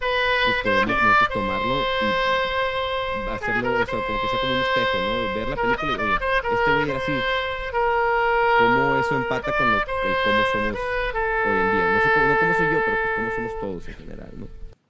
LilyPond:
\new Staff \with { instrumentName = "oboe" } { \time 4/4 \tempo 4 = 140 b'4. c''8 d''4 c''4~ | c''1 | gis'8 ais'8 c''2.~ | c''4 ais'8 dis''8 d''8 c''8 ais'4 |
c''2 ais'2~ | ais'2 d''4 c''4~ | c''4 b'4 a'2~ | a'1 | }